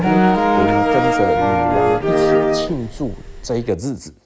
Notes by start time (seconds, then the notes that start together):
0.00 F#3 D#4 A#4 F#5
0.35 G#3 F5
0.70 A#3
1.35 A#2 D4
1.70 G#4
1.99 D#3 A#3 G4 D#5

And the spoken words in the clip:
哎，我们跟着女王一起庆祝这一个日子。